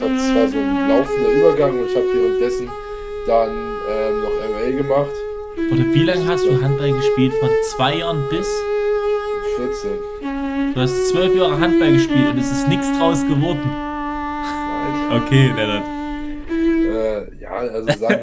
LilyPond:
\new Staff \with { instrumentName = "viola" } { \time 4/4 \tempo 4 = 113 c'4 cis'4 gis'4 fis'4~ | fis'4 gis'2.~ | gis'2~ gis'8 e'4 fis'8~ | fis'8 gis'4~ gis'16 a'8. gis'4.~ |
gis'2.~ gis'16 cis'8.~ | cis'16 fis'4. e'4 d'8 cis'8.~ | cis'4~ cis'16 d'2~ d'8.~ | d'2. e'4 | }